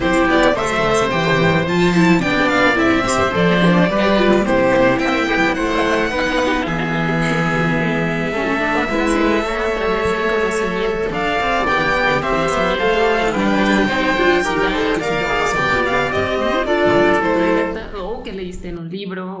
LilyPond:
<<
  \new Staff \with { instrumentName = "violin" } { \time 4/4 \tempo 4 = 108 c''8 d''8 e''4 g''4 a''4 | g''8 f''8 e''4 d''2 | c''4 g''4 fis''2 | e''1~ |
e''1 | f''4 g''4 e''4 f''4 | g''2. f''4 | g''8 f''8 dis''4 d''4 c''4 | }
  \new Staff \with { instrumentName = "oboe" } { \time 4/4 g'4 c''2. | d''4. c''4. b'4 | g'4 e''8 g'8 c''4 b'4 | gis'2. a'4 |
b'4 cis''2. | d''2 c''2 | b'4 c''4 ais'8 c''8 d''4~ | d''4. c''8 a'2 | }
  \new Staff \with { instrumentName = "viola" } { \time 4/4 e'4 a'4 g'4 f'8 e'8 | d'4 e'8 g'8 a'8 d'8 g'8 f'8 | e'2. dis'4 | b2. cis'8 d'8 |
e'4 a'2.~ | a'4 g'2 a'4 | d'4 dis'8 f'8 g'8 a'8 ais'8 gis'8 | g'2 f'4 e'4 | }
  \new Staff \with { instrumentName = "cello" } { \time 4/4 c'8 b8 a4 e4 f4 | b4 c'4 f4 g4 | c4 c'8 b8 a4 b4 | e2. a4 |
gis4 a2. | d'8 c'8 b4 c'8 b8 a4 | g4 c'8 d'8 dis'4 ais4 | b4 c'4 d'4 a4 | }
>>